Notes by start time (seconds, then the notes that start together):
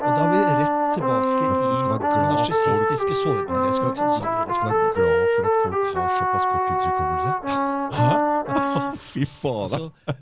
0.00 D4
1.01 C4
2.01 D4
2.50 A4
2.98 G4
3.47 C4
3.96 D4
4.23 E4
4.48 F4
4.69 A4
4.95 A#4
5.43 A4
5.71 G4
5.95 F#4
7.42 C#4
7.96 D4
8.45 C#4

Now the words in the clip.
Og da er vi rett tilbake i den narsissistiske sårbarheten. skal, liksom. Så vi skal være glad for at folk har såpass korttidshukommelse. Hæ? Fy fader.